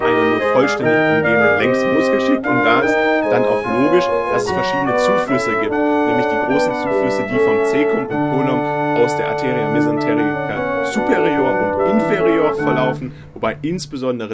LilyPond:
<<
  \new Staff \with { instrumentName = "trumpet" } { \time 4/4 \tempo 4 = 148 dis''4. f''8 g''4 f''4 | dis''2 f''4 g''4 | gis''2. ais''4 | d''4 e''4 fis''2 |
g''8 fis''8 e''2. | fis''1~ | fis''8 e''8 fis''2.~ | fis''4 e''2 fis''4 | }
  \new Staff \with { instrumentName = "horn" } { \time 4/4 ais'4 c''8 d''8 dis''4 d''4 | c''2 ais'2 | c''4 cis''4. b'8 cis''4 | b'4 a'2. |
b'2 a'2~ | a'1~ | a'2 cis''4 fis'4 | b'2 a'2 | }
  \new Staff \with { instrumentName = "trombone" } { \time 4/4 g'4 gis'4 ais'4. gis'8 | g'2 f'4 dis'4~ | dis'4 f'2 fis'4~ | fis'4 e'4 d'2~ |
d'2 cis'2 | d'1~ | d'2 cis'4 d'4~ | d'2 cis'4 a4 | }
  \new Staff \with { instrumentName = "tuba" } { \time 4/4 dis'4 gis4 dis4 ais4 | c'2 d'4 dis'4 | gis4 cis'8 b8 ais8 gis8 fis4 | b4 cis'4 d'4 cis'4 |
b4 g4 a2 | d1 | d'4. cis'8 b8 ais8 b8 a8 | g8 fis8 g8 e8 a4 d4 | }
>>